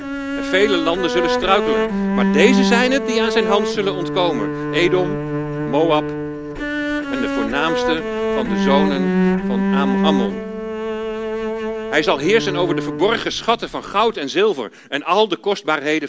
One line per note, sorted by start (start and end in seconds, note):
0.00 0.94 C#4
0.95 1.42 B3
1.43 1.89 A3
1.89 2.82 G3
2.82 3.74 A3
3.74 6.55 D3
6.58 7.03 D4
7.03 7.50 C#4
7.50 7.97 B3
7.98 8.45 A3
8.47 8.91 G3
8.91 9.38 F#3
9.39 10.30 G3
10.30 12.17 A3
12.22 13.16 D3